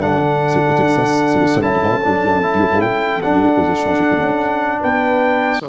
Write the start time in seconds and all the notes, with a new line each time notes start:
0.00 D3 D4 A4 F#5
0.79 D4
1.60 C#4 E4 A5
2.03 D4
2.42 E4
2.81 G5
3.22 D4 F#5
4.19 C#4
4.79 B3 B4 G5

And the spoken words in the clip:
a, au Texas, c'est le seul endroit où il y a un bureau lié aux échanges économiques. So